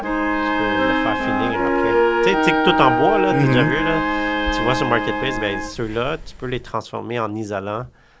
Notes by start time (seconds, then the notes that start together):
0.00 G#3 D#4 C5 G#5
0.76 C4
1.16 G#3 C4
1.52 C#4 F4 A#4
1.91 A#3
2.29 D#4 G5
2.69 D#3
3.43 G#3 C5 G#5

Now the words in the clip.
tu peux le faire finir après. Tu sais, tout en bois, là, tu as déjà mm-hmm. vu, là. Tu vois sur Marketplace, ben, ceux-là, tu peux les transformer en isolant,